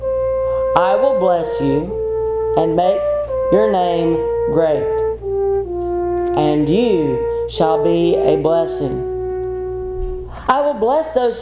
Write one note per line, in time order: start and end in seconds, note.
0.00 1.38 C5
1.38 1.85 A#4
1.87 2.80 A4
2.82 3.28 D5
3.28 3.75 C5
3.77 4.70 A#4
4.70 5.16 A4
5.21 5.64 G4
5.64 6.58 F4
6.58 7.52 A#4
7.53 7.98 A4
7.98 8.43 G4
8.43 10.30 F#4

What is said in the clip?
I will bless you and make your name great. And you shall be a blessing. I will bless those